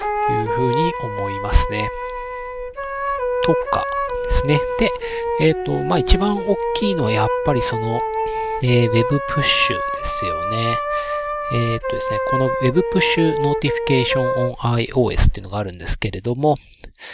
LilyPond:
\new Staff \with { instrumentName = "flute" } { \time 4/4 \tempo 4 = 132 gis'4 ais'4 b'2~ | b'2 cis''4 b'4 | cis''4 b'2 ais'4 | fis'2 ais'4 b'4~ |
b'4 a'2 b'4 | cis''2 d''2~ | d''2 c''2 | ais'4 a'4 ais'4 c''4 | }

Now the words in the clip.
いうふうに思いますね。とかですね。で、えっ、ー、と、まあ、一番大きいのはやっぱりその、えー、Web プッシュですよね。えっ、ー、とですね、この Web プッシュ Notification on iOS っていうのがあるんですけれども、